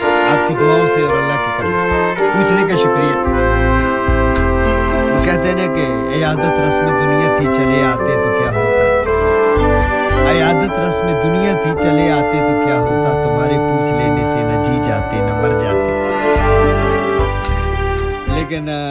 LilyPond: <<
  \new Staff \with { instrumentName = "trumpet" } { \time 4/4 \tempo 4 = 111 ais'4 c''4 d''4 c''4 | ais'4 a'4 g'2~ | g'2.~ g'8. g''16~ | g''8. d''4 e''4 d''4 e''16~ |
e''8. c''4 d''4 e''8 f''8 g''16~ | g''4.~ g''16 f''2 fis''16~ | fis''1~ | fis''4 e''2. | }
  \new Staff \with { instrumentName = "horn" } { \time 4/4 f'2 ais'4 a'4 | g'4 f'2 e'4~ | e'2.~ e'8. g'16~ | g'2~ g'8. a'4 b'16~ |
b'8. a'4. g'4. a'16~ | a'1~ | a'1 | b'2 a'4. g'8 | }
  \new Staff \with { instrumentName = "trombone" } { \time 4/4 d'4 f'2~ f'8 dis'8 | d'4 c'2.~ | c'2.~ c'8. d'16~ | d'4.~ d'16 c'2 b16~ |
b8. e'4 d'4 c'8 d'8 e'16~ | e'4.~ e'16 d'2~ d'16~ | d'1~ | d'2. cis'4 | }
  \new Staff \with { instrumentName = "tuba" } { \time 4/4 ais4 a4 ais4 f4 | g4 a8 ais8 c'2~ | c'2.~ c'8. b16~ | b4.~ b16 c'4 fis4 gis16~ |
gis8. a4 b4 c'4 cis'16~ | cis'4.~ cis'16 d'2 d16~ | d2 d'4. cis'8 | b8 a8 g4 a2 | }
>>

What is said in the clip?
آپ کی دعاؤں سے اور اللہ کے کرم سے۔ پوچھنے کا شکریہ۔ وہ کہتے ہیں نا کہ عیادت رسم دنیا تھی، چلے آتے تو کیا ہوتا۔ عیادت رسم دنیا تھی، چلے آتے تو کیا ہوتا؟ تمہارے پوچھ لینے سے نہ جی جاتے، نہ مر جاتے۔ لیکن